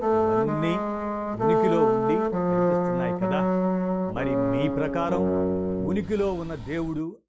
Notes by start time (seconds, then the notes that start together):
0.00 A3
0.45 G#3
1.38 A3
2.31 F3
3.19 F#3
4.15 C#3
5.06 F#2